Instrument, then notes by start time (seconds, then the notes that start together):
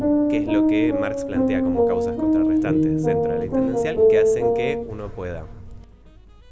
tuba
0.00 D4
0.47 D#4
0.88 C#4
1.34 C4
1.74 A#3
2.17 D#4
2.65 D#3
3.03 A#3
3.51 C4
3.73 A#3
3.96 A3
4.40 A#3